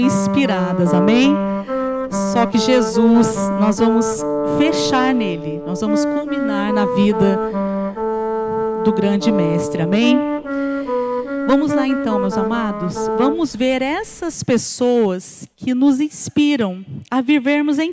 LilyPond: \new Staff \with { instrumentName = "bassoon" } { \time 4/4 \tempo 4 = 144 g4 fis4 d4 g4 | c'4 g4 a4 ais8 a8 | g4 a4 d2~ | d2 d'4 cis'4 |
b4 a4 g4 a4~ | a2 d2 | d'4 cis'4 b4 cis'4 | d'8 cis'8 b8 a8 gis4 a4 | }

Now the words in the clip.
inspiradas, amém? Só que Jesus, nós vamos fechar nele, nós vamos culminar na vida do grande mestre, amém? Vamos lá então, meus amados, vamos ver essas pessoas que nos inspiram a vivermos em